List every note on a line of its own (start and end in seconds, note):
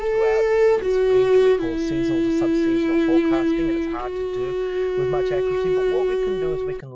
0.00 0.80 A4
0.81 1.59 F#4
1.59 3.99 E4
3.99 6.79 F#4